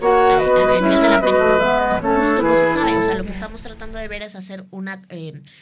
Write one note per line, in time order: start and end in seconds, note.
0.00 0.40 A#3
0.00 0.78 F#4
0.00 0.38 C#5
0.00 0.38 F#5
0.38 0.79 B3
0.38 0.98 B4
0.38 0.78 D#5
0.78 1.19 C#4
0.78 1.18 E4
0.78 1.21 E5
1.01 1.21 A#4
1.20 1.38 B3
1.20 1.60 F#4
1.20 2.01 B4
1.20 1.59 D#5
1.38 1.58 A3
1.59 1.99 G#3
1.59 2.00 B3
1.59 1.79 E5
1.79 1.99 D#5
2.00 2.41 A3
2.00 2.18 C#4
2.00 2.43 A4
2.00 2.39 C#5
2.18 2.36 D4
2.36 2.80 E3
2.36 3.16 E4
2.36 2.79 B4
2.43 2.78 G#4
2.78 3.20 A2
2.78 3.18 A4
2.78 3.19 A4